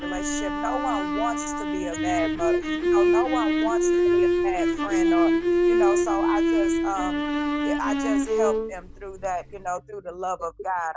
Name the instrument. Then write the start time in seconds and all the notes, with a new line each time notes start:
viola
0.00 D4
1.92 D#4
2.40 F4
2.62 D#4
2.81 F4
3.25 D#4
3.68 F4
4.57 E4
4.77 D4
4.89 E4
5.41 F4
6.06 E4
6.96 D4
7.81 C#4
8.26 A3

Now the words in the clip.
relationship no one wants to be a bad mother you know no one wants to be a bad friend or you know so i just um I just help them through that, you know, through the love of God.